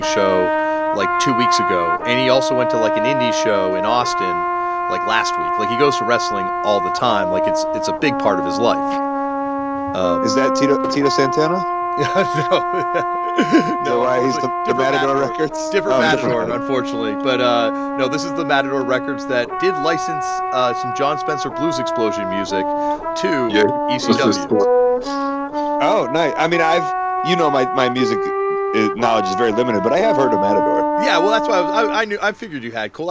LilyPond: \new Staff \with { instrumentName = "trombone" } { \time 4/4 \tempo 4 = 60 dis'4 f'4 dis'2 | f'2. dis'4 | cis'2 c'4 f'4~ | f'2.~ f'8 dis'8~ |
dis'8 cis'2. fis'8~ | fis'4. e'4 d'8 e'8 d'8 | cis'8 b8 cis'8 d'8 e'8 fis'4. | g'4 fis'8 e'8 d'2 | }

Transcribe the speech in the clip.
show like two weeks ago. And he also went to like an indie show in Austin like last week. Like he goes to wrestling all the time. Like it's it's a big part of his life. Is that Tito Tito Santana? no. So why he's the, the different Matador, Records? Different Oh, Matador, unfortunately. But uh, no, this is the Matador Records that did license uh, some Jon Spencer Blues Explosion music to Yeah, E What's this ECW. Oh, nice. I mean, I've you know my my music uh, knowledge is very limited, but I have heard of Matador. Yeah, well, that's why I, was, I, I knew. I figured you had Colt.